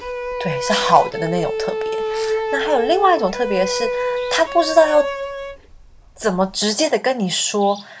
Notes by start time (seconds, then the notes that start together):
0.00 B4
1.11 A4
3.32 B4
4.45 C#5